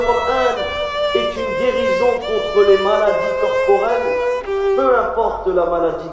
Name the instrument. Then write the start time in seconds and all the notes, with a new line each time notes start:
violin
0.00 E5
0.56 D5
1.35 C5
2.21 D5
3.06 C5
3.87 B4
4.45 G4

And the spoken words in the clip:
Coran est une guérison contre les maladies corporelles, peu importe la maladie